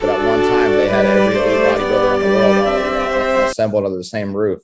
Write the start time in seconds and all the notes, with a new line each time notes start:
0.00 D4 F#4 A4 D5
0.86 G3 G4 B4
1.33 A3 C5
1.76 B3 D5
2.22 G3
2.64 C4 E5
3.10 C5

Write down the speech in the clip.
But at one time, they had every elite bodybuilder in the world all, you know, assembled under the same roof.